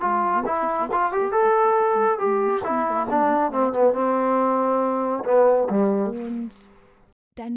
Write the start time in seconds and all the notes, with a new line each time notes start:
0.00 F4
0.45 E4
0.92 F4
1.12 G4
1.31 A4
2.18 G4
2.63 E4
3.09 D4
3.51 C4
3.72 B3
3.93 C4
5.24 B3
5.69 G3